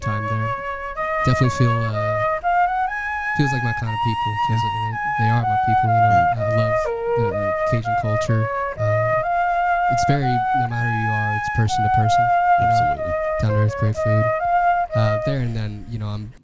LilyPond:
\new Staff \with { instrumentName = "flute" } { \time 4/4 \tempo 4 = 125 cis''2 dis''4 cis''4 | dis''4 f''8 fis''8 gis''2 | ais''2~ ais''16 gis''4 fis''8.~ | fis''16 f''4 dis''4 ais'4 dis''8.~ |
dis''16 f''8 dis''8 cis''4 dis''4 f''8.~ | f''4~ f''16 fis''4 gis''4.~ gis''16~ | gis''16 fis''8. f''2 dis''4 | c''8 cis''8 dis''4 f''4 dis''4 | }